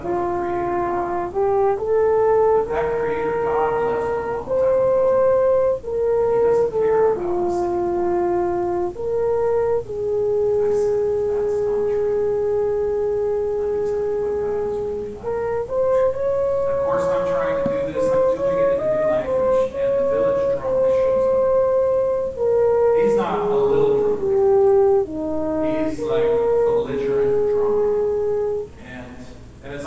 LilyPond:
\new Staff \with { instrumentName = "horn" } { \time 4/4 \tempo 4 = 67 f'4. g'8 a'4 ais'4~ | ais'4 c''4. ais'4 a'8 | f'2 ais'4 gis'4~ | gis'1~ |
gis'4 ais'8 c''8 cis''2 | c''8 cis''8 dis''8 c''8 cis''4 c''4~ | c''4 ais'4 gis'4 g'4 | dis'4 ais'4 gis'2 | }